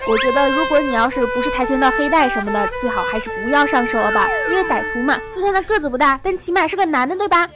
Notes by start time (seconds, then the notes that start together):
0.00 C5
1.11 B4
1.61 A4
2.17 G4
2.46 A4
2.71 B4
3.25 A4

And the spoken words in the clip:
我觉得如果你要是不是跆拳道黑带什么的，最好还是不要上手了吧，因为图嘛，就算他个子不大，但起码是个男的，对吧？